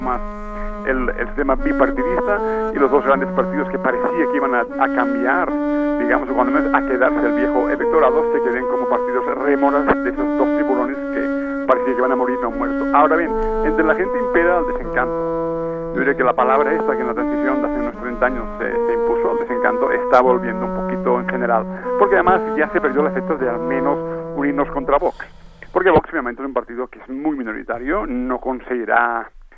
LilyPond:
\new Staff \with { instrumentName = "bassoon" } { \time 4/4 \tempo 4 = 77 gis2 cis'8 b8 a8 gis8 | fis4 b4 cis'4 d'4 | cis'4 d'4 ais4 b4 | cis'4 d'4 cis'4 b4 |
cis'4 a4 b4 e4~ | e4 a4 d'4 gis4 | ais4 b4 fis2 | b8 a8 gis8 fis8 e2 | }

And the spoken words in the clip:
más el, el sistema bipartidista y los dos grandes partidos que parecía que iban a, a cambiar digamos, cuando menos a quedarse el viejo electorado, se queden como partidos rémoras de esos dos tiburones que parecía que van a morir no muertos. Ahora bien, entre la gente impera el desencanto. Yo diría que la palabra esta que en la transición de hace unos 30 años se, se impuso, el desencanto, está volviendo un poquito en general, porque además ya se perdió el efecto de al menos unirnos contra Vox. Porque Vox obviamente es un partido que es muy minoritario, no conseguirá